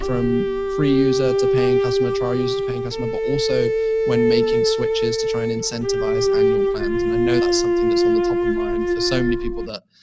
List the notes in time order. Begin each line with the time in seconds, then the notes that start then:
0.00 G4
2.90 A4
5.81 G4
6.77 F4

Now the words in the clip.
from free user to paying customer, trial user to paying customer, but also when making switches to try and incentivize annual plans. And I know that's something that's on the top of mind for so many people that